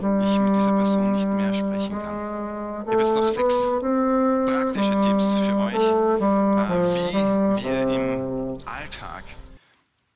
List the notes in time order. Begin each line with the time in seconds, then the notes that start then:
0.00 G3
1.90 G#3
2.85 A3
3.35 B3
3.81 C4
4.74 G3
5.71 A3
6.19 G3
6.67 F3
7.11 G3
7.61 C3